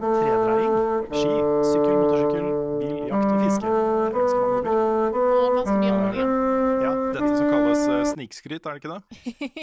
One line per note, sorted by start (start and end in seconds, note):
0.00 1.02 A3
1.09 3.10 D3
3.10 3.60 G3
3.60 4.11 A3
4.11 4.62 B3
4.63 5.11 A3
5.11 5.62 B3
5.64 6.13 G3
6.13 7.15 C4
7.18 8.15 D4